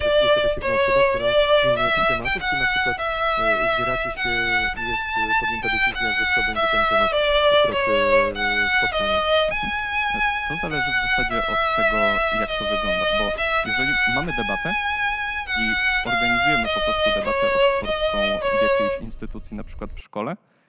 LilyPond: \new Staff \with { instrumentName = "violin" } { \time 4/4 \tempo 4 = 101 d''4 cis''4 d''4 e''8. g''16 | fis''4 e''2 fis''4 | a''4. g''8 fis''4 e''4 | d''4 cis''4 fis''4 dis''4 |
gis''2 fis''4 e''4~ | e''4 dis''4. e''8 fis''4 | gis''2 fis''4 f''4 | dis''4 cis''4 dis''4 cis''4 | }